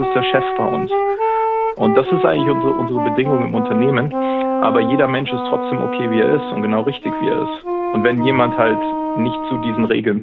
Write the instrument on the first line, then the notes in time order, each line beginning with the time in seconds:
saxophone
0.00 F#4
0.87 G4
1.15 A4
1.76 G4
2.02 F#4
2.32 E4
2.91 D4
3.21 C4
3.50 B3
4.08 C4
5.24 B3
6.99 D#4
7.61 F4
8.14 D#4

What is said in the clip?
ist der Chef bei uns. Und das ist eigentlich unsere, unsere Bedingung im Unternehmen. Aber jeder Mensch ist trotzdem okay, wie er ist und genau richtig, wie er ist. Und wenn jemand halt nicht zu diesen Regeln